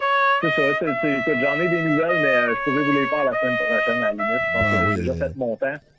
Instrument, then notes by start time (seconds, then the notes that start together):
trumpet
0.00 C#5
0.41 D#5
0.86 E5
2.08 D#5
2.47 C#5
3.31 D#5
4.18 E5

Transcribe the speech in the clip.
C'est ça. écoute, j'en ai des nouvelles, mais euh, je pourrais vous les faire la semaine prochaine à la limite. Je pense Ben que oui, j'ai déjà euh, fait mon temps.